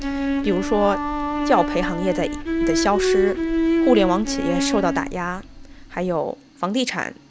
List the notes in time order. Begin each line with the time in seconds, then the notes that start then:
0.00 C#4
0.45 D4
2.45 E4
2.90 F#4
3.36 E4
4.23 C#4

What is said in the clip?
比如说教培行业在。的消失，互联网企业受到打压，还有房地产